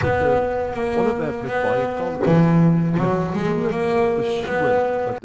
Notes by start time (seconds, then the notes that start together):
0.01 B3
0.73 A#3
1.47 B3
2.26 E3
2.97 F#3
3.34 G#3
3.70 A#3
4.45 B3